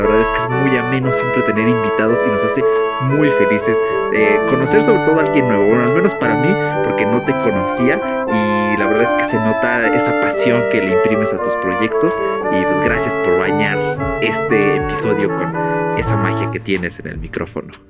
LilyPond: <<
  \new Staff \with { instrumentName = "trumpet" } { \time 4/4 \tempo 4 = 116 cis''4 d''4 e''4 cis''4 | d''4 cis''4 b'4 cis''4 | d''4 fis''4 e''2 | fis''4 g''2. |
a''4 g''4 a''4 f''4 | e''2 d''4 cis''4 | d''4 e''4 fis''4 e''4 | d''8 cis''8 b'8 a'8 b'4 a'4 | }
  \new Staff \with { instrumentName = "horn" } { \time 4/4 a'2 b'4 a'4 | b'4 a'4 b'4 a'4~ | a'2 b'4 a'4~ | a'4 b'4 c''2~ |
c''4 d''4 e''4 d''4~ | d''4 cis''4 d''8 ais'8 a'4~ | a'2~ a'8 gis'8 a'4~ | a'2 gis'4 e'4 | }
  \new Staff \with { instrumentName = "trombone" } { \time 4/4 e'4 fis'4 e'2~ | e'1 | a4 d'2 cis'4 | d'2 e'8 f'8 g'8 e'8 |
f'4~ f'16 g'16 f'8 e'4 a'4 | ais'4 a'8 g'8 f'4 e'4 | d'4 cis'4 d'8 b8 cis'8 a8 | fis'4 b8 cis'8 d'4 cis'4 | }
  \new Staff \with { instrumentName = "tuba" } { \time 4/4 a4 fis4 gis4 a4 | gis4 a4 gis4 a8 g8 | fis8 e8 d4 g4 a4 | d4 g4 c'8 d'8 e'8 c'8 |
f'4 e'8 d'8 cis'4 d'4 | g4 a4 ais4 a8 g8 | fis8 d8 a4 d4 cis4 | d4 e2 a,4 | }
>>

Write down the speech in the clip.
verdad es que es muy ameno siempre tener invitados y nos hace muy felices eh, conocer sobre todo a alguien nuevo. Bueno, al menos para mí, porque no te conocía y la verdad es que se nota esa pasión que le imprimes a tus proyectos y pues gracias por bañar este episodio con esa magia que tienes en el micrófono.